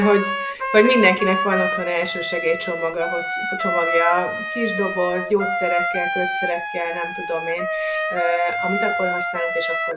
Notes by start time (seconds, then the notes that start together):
0.00 C#5
0.60 C5
1.18 C#5
1.50 D#5
1.78 E5
2.99 F#5
3.59 E5
4.13 D#5
5.39 F5
5.94 G5
6.52 G#5
7.57 D#5
8.15 F5
9.34 E5